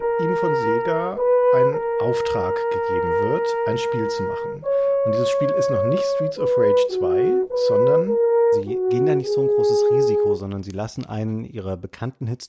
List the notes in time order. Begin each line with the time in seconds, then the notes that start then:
0.00 A#4
1.16 B4
1.72 A#4
4.63 C#5
6.36 B4
6.89 F#4
7.50 B4
8.05 A#4
8.66 F#4
9.23 G#4